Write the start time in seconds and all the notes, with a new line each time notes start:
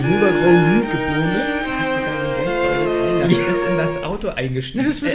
0.00 D4 F4 A#4 G#5
0.82 D#4 G5
1.23 D4
1.63 C4 C5
2.07 A#3
2.44 A3 F4 F5
2.85 D#5
3.26 A#3 A#4 C#5